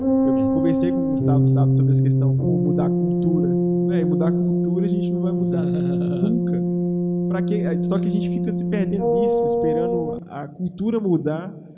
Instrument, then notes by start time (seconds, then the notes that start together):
tuba
0.00 C4
1.18 C3
2.42 F3
8.98 A#3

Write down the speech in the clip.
eu Verdade. conversei com o Gustavo, sabe, sobre essa questão, pô, mudar a cultura. É, mudar a cultura a gente não vai mudar nunca. Para que só que a gente fica se perdendo nisso, esperando a cultura mudar